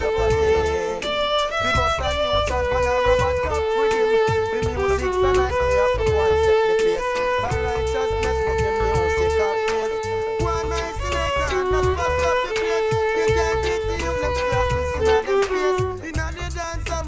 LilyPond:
\new Staff \with { instrumentName = "violin" } { \time 4/4 \tempo 4 = 120 a'2 d''4 e''4 | d''4 b'2 a'4~ | a'4. g'8 fis'4 b'4 | a'2 b'4 a'4~ |
a'1~ | a'2 cis''4 fis'4 | b'4 a'2. | b'2 a'8 g'8 fis'4 | }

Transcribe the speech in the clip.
up a thing. We bust a new chant when a rubber with him. The music so nice, me have to go and set the pace. A righteousness make the music a pace. One nice selector and just bust up the place. You can't take the them slackness in a them face. In a the dance, I'm